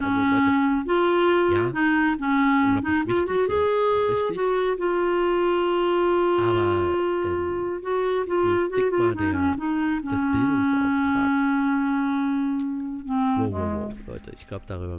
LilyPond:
\new Staff \with { instrumentName = "clarinet" } { \time 4/4 \tempo 4 = 138 cis'2 f'2 | dis'4 cis'4. dis'8 f'8 fis'8 | gis'2 fis'4 f'4~ | f'1~ |
f'2 fis'4 f'4 | fis'8 f'8 dis'8 cis'8 dis'4 cis'4~ | cis'1~ | cis'2 c'4 gis4 | }